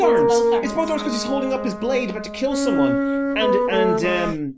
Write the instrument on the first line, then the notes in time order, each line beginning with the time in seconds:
bassoon
0.00 A#3
0.62 G#3
2.47 C#4
3.38 B3
3.69 A3
4.01 G#3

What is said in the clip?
arms. both arms. It's both arms because he's holding up his blade about to kill someone, and and um,